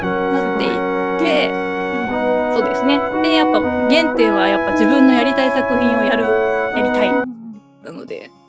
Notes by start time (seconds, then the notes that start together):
0.00 F#3 C#4 A#4 F#5
2.07 B3 D#4 B4
2.59 C#4 E4
3.11 D#4 F#4
3.62 B3 D#4
4.14 E4 G#5
4.69 D#4
5.16 C#4 C#5
5.72 B3
6.22 A3 F#5
6.72 B3 D#4 B4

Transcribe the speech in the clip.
なっていって、うんそうですね。で、やっぱ原点はやっぱ自分のやりたい作品をやる、やりたいうんなので、